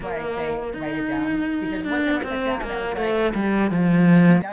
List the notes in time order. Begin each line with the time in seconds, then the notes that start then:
0.00 A#3
0.73 D#4
1.84 D4
2.23 C4
2.61 A#3
2.96 A3
3.34 G3
3.70 F3